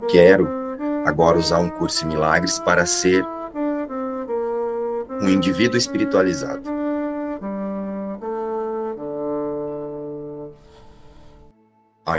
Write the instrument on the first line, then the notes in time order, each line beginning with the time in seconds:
bassoon
0.00 A#3
0.40 C4
0.77 D4
1.17 D#4
1.94 E4
2.72 F4
3.11 E4
3.53 D4
3.87 C4
4.26 A#3
5.08 C4
5.83 C#4
6.64 D4
7.40 G3
8.20 A3
8.95 D3